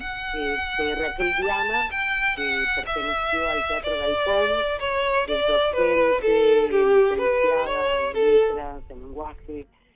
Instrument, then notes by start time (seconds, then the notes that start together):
violin
0.00 F#5
1.18 G5
1.42 A5
1.91 G5
2.36 F#5
2.86 E5
3.82 D5
4.79 C#5
5.27 D5
5.73 B4
6.22 A4
6.70 G4
7.18 B4
7.66 C#5
8.13 A4